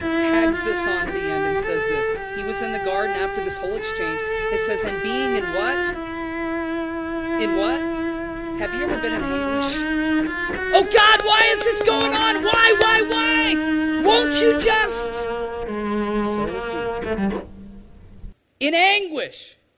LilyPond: \new Staff \with { instrumentName = "cello" } { \time 4/4 \tempo 4 = 111 e'4 f'4 g'4 a'4 | g'2. a'4~ | a'4 g'4 f'4 e'4~ | e'1 |
f'8 dis'8 cis'4 dis'4 f'8 fis'8 | gis'2 cis'8 dis'8 f'4 | dis'2 d'4 ais4~ | ais4 gis4. ais4 a16 g16 | }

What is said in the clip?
tags this on to the end and says this. He was in the garden after this whole exchange. It says, and being in what? In what? Have you ever been in anguish? Oh God, why is this going on? Why, why, why? Won't you just? So is he. In anguish.